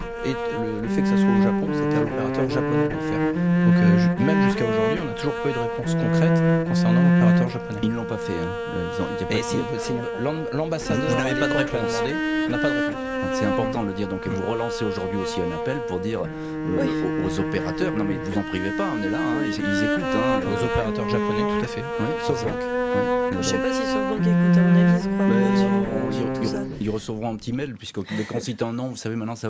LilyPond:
\new Staff \with { instrumentName = "cello" } { \time 4/4 \tempo 4 = 72 ais4 g4 d8 c8 d8 dis8 | f4 g8 a8 ais4 e4 | f4 ais2.~ | ais4 c'8 d'8 ais8 dis'8 d'8 c'8~ |
c'8 ais2. dis8~ | dis2 dis'4. d'8 | c'8 ais8 gis4 ais4 b4 | c'4 f4 g4 c4 | }